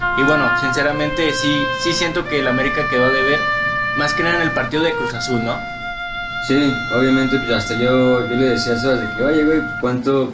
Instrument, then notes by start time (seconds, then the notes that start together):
oboe
0.00 F4
0.90 C5
2.24 D5
4.72 A#4
5.13 F5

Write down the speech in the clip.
y bueno, sinceramente sí, sí siento que el América quedó a deber, más que nada en el partido de Cruz Azul, ¿no? Sí, obviamente, pues hasta yo, yo le decía a Sebas de que, oye, güey, ¿cuánto